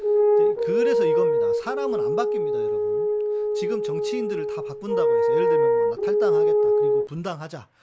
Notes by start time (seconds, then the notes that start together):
0.00 G#4
0.56 A#4
1.64 G#4
4.87 A#4
5.97 G#4